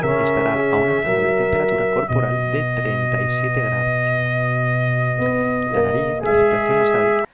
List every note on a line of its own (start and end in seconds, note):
0.00 1.05 C#3
0.00 1.05 C#4
0.00 0.52 A#4
0.00 2.08 E5
0.54 1.05 G#4
1.05 2.09 F#3
1.05 6.20 F#4
1.05 2.08 A#4
2.08 5.18 B2
2.08 7.25 B4
2.08 6.22 D#5
5.18 5.70 B3
5.72 6.23 A#3
6.20 7.25 G#3
6.20 7.23 G#4
6.20 7.25 E5